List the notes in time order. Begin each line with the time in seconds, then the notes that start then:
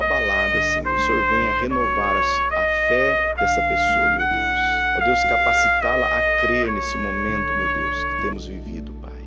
0.00 D#5
0.84 C5
1.69 C#5
2.50 D#5
3.37 F5
4.19 F#5
5.00 F5
5.81 D#5
6.66 C#5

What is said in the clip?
abalada, Senhor, o Senhor venha renovar a fé dessa pessoa, meu Deus. Ó Deus, capacitá-la a crer nesse momento, meu Deus, que temos vivido, Pai.